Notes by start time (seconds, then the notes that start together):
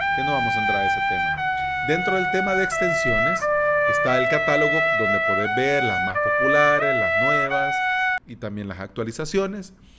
0.00 G5
1.37 F#5
2.71 E5
3.41 D5
4.08 E5
5.44 F#5
6.14 D5
6.79 E5
7.50 F#5